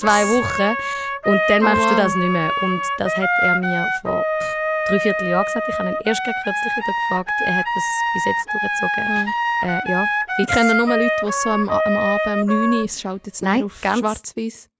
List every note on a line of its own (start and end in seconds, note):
0.01 1.22 C#5
1.23 1.61 D#5
1.61 2.01 C5
2.01 3.02 C#5
3.04 3.21 D#5
3.21 3.61 F5
3.61 4.02 F#5
4.05 6.04 D#5
6.04 6.44 F#5
6.44 6.81 G#5
6.81 7.21 A#5
7.26 7.65 G#5
7.65 8.45 A#5
8.46 9.26 G#5
9.26 9.66 A#5
9.67 9.85 F#5
9.85 10.25 G#5
10.27 10.47 F#5
10.48 10.86 F5
10.86 11.26 D#5
11.27 11.67 C#5
11.69 12.47 D#5
12.47 12.87 C#5